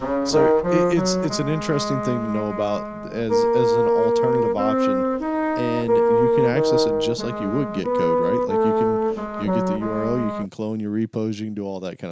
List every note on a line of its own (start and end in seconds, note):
0.00 0.32 C#3
0.32 0.62 D#3
0.62 0.95 F3
0.95 1.28 F#3
1.28 3.23 G#3
3.28 4.56 A#3
4.56 5.19 C4
5.19 5.85 D#4
5.87 6.52 A#3
6.52 7.17 D#3
7.17 7.82 G#3
7.82 8.47 B3
8.47 9.12 A3
9.16 9.45 G#3
9.45 9.78 F#3
9.79 10.45 G#3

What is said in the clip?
So Right. it, it's it's an interesting thing to know about as as an alternative option, and you can access it just like you would Git code, right? Like you can you get the URL, you can clone your repos, you can do all that kind